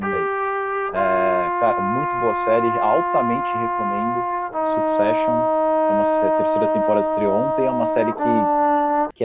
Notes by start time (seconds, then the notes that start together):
0.02 G4
0.95 F4
4.52 D#4
8.18 D4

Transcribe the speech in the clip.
mas é, cara, muito boa série, altamente recomendo Succession, é uma terceira temporada estreou ontem, é uma série que, que